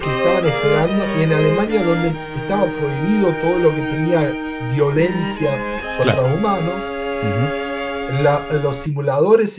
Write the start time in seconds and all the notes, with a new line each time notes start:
0.00 C4 G4 C5 D#5
0.42 A#3 G#4 D5 F5
0.62 G#3
0.84 G3 A#4 D#5
1.04 C#5
1.25 G#3 G#4 C5
1.66 A#3 D4 A#4 F5
2.12 D#3 D#4 G5
2.96 D#4
4.96 G3 A#5
5.35 G#3 C5 G#5
5.79 C4 G#4 D#5
6.22 C#4 C#5 F5